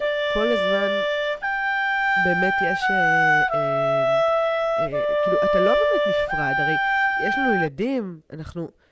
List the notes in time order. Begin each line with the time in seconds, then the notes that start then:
0.00 D5
1.41 G5
2.80 F#5
3.49 E5
4.91 D5
6.28 G5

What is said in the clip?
כל הזמן באמת יש, אה, אה, כאילו, אתה לא באמת נפרד, הרי יש לנו ילדים, אנחנו...